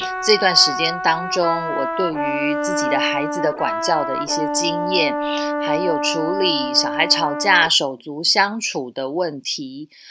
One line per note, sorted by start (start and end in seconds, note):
0.00 1.41 F#4
1.41 2.13 E4
2.13 3.56 D4
3.57 4.28 E4
4.28 7.67 D4